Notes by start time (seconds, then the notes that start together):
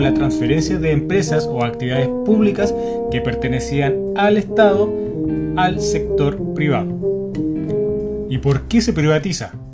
0.00 D#4
0.64 D#3
1.26 A#3
1.92 B3
2.58 A#3
3.82 G3
4.49 G#3
5.11 D#3
5.74 G#3
6.08 G3
6.38 F3
7.01 G3
7.34 D#3
7.66 G#3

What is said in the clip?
la transferencia de empresas o actividades públicas que pertenecían al Estado al sector privado. ¿Y por qué se privatiza?